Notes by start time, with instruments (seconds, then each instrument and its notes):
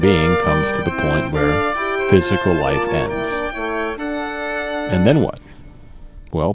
0.00 bassoon A#3, horn A#4, oboe D5, violin F5
0.43 bassoon G3, violin G5
0.85 bassoon C4, horn E4, oboe C5
1.30 bassoon D4, horn A4, oboe D5, violin F5
1.74 bassoon E4, horn G4, violin G5
1.98 oboe C5
2.19 horn F4, bassoon F4, violin A5
2.41 horn E4
2.62 bassoon A#3, horn F4, oboe D5
2.87 oboe C#5
3.09 horn E4, oboe D5, violin G5
3.30 horn D4
3.51 bassoon A3, horn E4, oboe C#5
3.96 horn D4, bassoon D4, oboe A4, violin F#5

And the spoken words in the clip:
being comes to the point where physical life ends. And then what? Well,